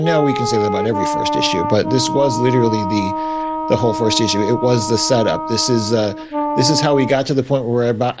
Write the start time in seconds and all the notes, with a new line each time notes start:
0.00 G#4
0.88 D4
1.79 D#4
6.28 D4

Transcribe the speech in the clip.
know we can say that about every first issue, but this was literally the the whole first issue. It was the setup. This is uh this is how we got to the point where we're about